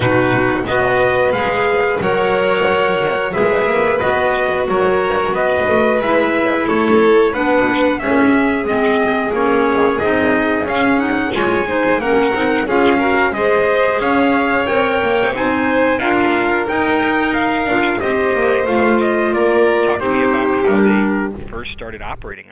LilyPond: <<
  \new Staff \with { instrumentName = "trumpet" } { \time 4/4 \tempo 4 = 90 b'4 dis''4 f''4 fis''4~ | fis''4 e''4 dis''4 cis''4 | dis''4 e''4 cis''4 fis''4 | e''4 dis''4 cis''4 dis''4 |
f''8 fis''8 gis''4 fis''4 f''4 | dis''4 f''4 g''4 gis''4 | f''4 g''4 f''4 dis''4 | f''8 dis''8 d''4 c''4 ais'4 | }
  \new Staff \with { instrumentName = "violin" } { \time 4/4 fis'4 b'2 cis''4~ | cis''4 b'2 ais'4 | b'2 a'4 b'4 | gis'1~ |
gis'4 cis''8 c''8 ais'4 gis'8 ais'8 | c''4 cis''2 c''4 | ais'2. c''4~ | c''4 ais'4 g'2 | }
  \new Staff \with { instrumentName = "clarinet" } { \time 4/4 dis'4 fis'4 gis'4 ais'4~ | ais'4 gis'4 fis'2~ | fis'4 e'2 d'4 | cis'4 c'4 cis'4 dis'4 |
cis'8 dis'8 f'8 dis'8 cis'8 dis'8 f'8 fis'8 | gis'2 ais'4 dis'4 | f'4 dis'4. f'8 g'4 | f'2 dis'4 d'4 | }
  \new Staff \with { instrumentName = "double bass" } { \time 4/4 b,4 b4 gis4 fis4~ | fis4 gis8 ais8 b4 fis4 | b8 a8 gis4 a4 b4 | cis'4 gis4 ais4 c'4 |
cis'4 gis4 ais8 c'8 cis'4 | gis4 cis'4 c'8 ais8 c'4 | d'4 dis'4. d'8 c'8 ais8 | a4 ais4 c'4 g4 | }
>>